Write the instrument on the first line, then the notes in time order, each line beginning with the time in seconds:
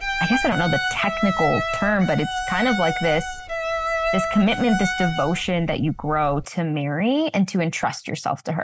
violin
0.00 G5
0.51 F#5
0.97 E5
2.00 F#5
3.48 E5
4.46 F#5